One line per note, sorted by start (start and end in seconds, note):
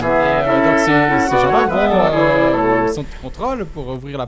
0.00 0.42 E3
0.00 0.45 B3
0.00 0.42 G#4
0.00 0.86 E5
0.45 0.87 C#4
0.45 0.86 E4
0.45 1.30 A4
0.86 1.07 D4
0.86 1.08 D4
0.86 1.70 F#5
1.07 1.29 C#4
1.07 1.26 E4
1.26 1.50 B3
1.26 1.68 F#4
1.26 1.48 D5
1.48 1.68 A3
1.48 1.67 C#5
1.67 1.89 G#3
1.67 2.11 B3
1.67 1.88 B4
1.67 1.91 E5
1.89 2.11 F#3
1.89 2.10 A4
1.89 2.12 D5
2.11 2.53 E3
2.11 2.94 E4
2.11 2.52 G#4
2.11 2.33 C#5
2.34 2.54 D5
2.52 2.95 A3
2.52 2.94 A4
2.52 2.96 C#5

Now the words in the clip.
Et euh, donc ces, ces gens-là vont euh, au centre de contrôle pour ouvrir la